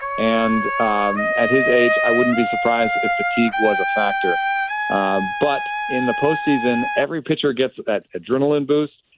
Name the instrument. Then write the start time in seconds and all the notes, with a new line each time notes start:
trumpet
0.00 C#5
1.16 D#5
2.32 F5
3.52 G5
4.68 G#5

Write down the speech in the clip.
And um, at his age, I wouldn't be surprised if fatigue was a factor. Uh, but in the postseason, every pitcher gets that adrenaline boost